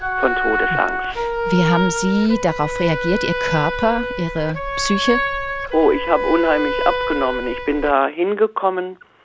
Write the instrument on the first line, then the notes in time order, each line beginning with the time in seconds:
oboe
0.00 F#4
1.15 A#4
2.28 B4
4.54 C#5
5.70 B4